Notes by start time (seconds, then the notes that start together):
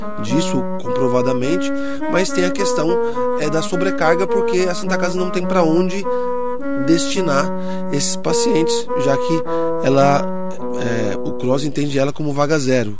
0.00 G#3
0.28 F#3
0.82 B3
1.41 C#4
1.99 D#4
2.27 C#4
2.57 B3
2.86 A#3
3.12 B3
3.41 G#3
3.71 C#4
4.02 B3
4.26 A#3
4.57 G#3
4.85 F#3
5.15 G#3
5.40 F#3
6.02 B3
6.58 C#4
7.14 F#3
8.26 A#3
8.86 B3
9.44 E3
9.99 F#3
10.57 B2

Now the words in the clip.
disso comprovadamente, mas tem a questão é, da sobrecarga, porque a Santa Casa não tem para onde destinar esses pacientes, já que ela é, o Cross entende ela como vaga zero.